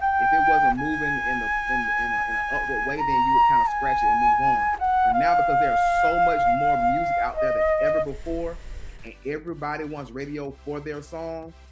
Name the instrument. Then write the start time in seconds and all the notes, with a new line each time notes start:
flute
0.00 G5
0.77 G#5
2.97 A#5
3.67 G#5
4.78 F#5
5.13 F5
7.34 D#5